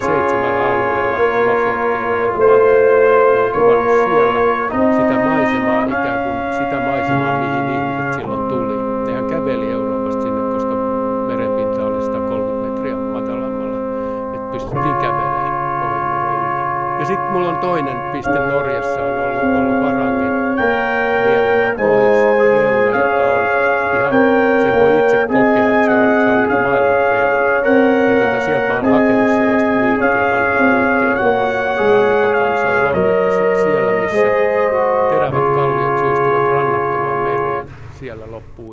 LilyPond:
<<
  \new Staff \with { instrumentName = "trumpet" } { \time 4/4 \tempo 4 = 51 cis''2 c''4 cis''4 | dis''4 f''2 dis''4~ | dis''1~ | dis''8 cis''2. f''8~ |
f''4. g''4 gis''4 f''8~ | f''8 g''4 gis''8 fis''8 f''4 fis''8~ | fis''8 gis''4 f''4 fis''4 f''8 | dis''2 cis''2 | }
  \new Staff \with { instrumentName = "horn" } { \time 4/4 gis'4 ais'4 c''4 ais'4 | gis'1~ | gis'1~ | gis'2.~ gis'8 cis''8~ |
cis''2~ cis''8 c''4 cis''8~ | cis''4. dis''4 cis''4.~ | cis''8 dis''4 cis''2~ cis''8~ | cis''4 c''4 gis'2 | }
  \new Staff \with { instrumentName = "trombone" } { \time 4/4 f'1 | dis'4 cis'2 c'4~ | c'1~ | c'8 f'2. gis'8~ |
gis'4. ais'4 dis'8 gis'4~ | gis'8 ais'4 gis'2 ais'8~ | ais'8 gis'2 fis'8 gis'4 | ais'4 gis'8 fis'8 f'2 | }
  \new Staff \with { instrumentName = "tuba" } { \time 4/4 cis'4 ais4 a4 ais4 | c'4 cis'4 cis4 gis4~ | gis1~ | gis8 cis2. cis'8~ |
cis'8 c'4 ais4 gis4 cis'8~ | cis'8 c'8 ais8 c'4 cis'4 c'8 | ais8 c'4 cis'8 c'8 ais8 gis4 | fis4 gis4 cis2 | }
>>